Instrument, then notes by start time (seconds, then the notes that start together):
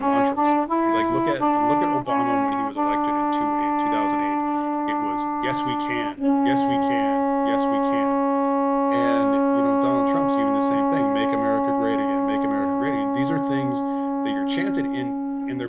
saxophone
0.00 C#4
0.34 D4
0.67 E4
1.37 D4
2.03 C#4
2.72 D4
6.14 C#4